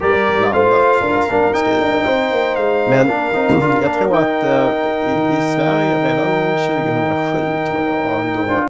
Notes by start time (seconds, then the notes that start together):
0.00 G3 G4 A#4 D5
0.52 A3 F4 C5 F5
1.00 D4 A#4
1.26 A#3 D4
1.53 D#4 G5
1.79 D4
2.04 C4 C5
2.31 A#3
2.55 G#3 F5
3.04 A#3 D4 A#4
3.33 C4 D#4
3.59 D4 F4
3.84 A#3 D4
4.07 D#4 G5
5.12 D#3
7.69 D#4
8.47 D4 F4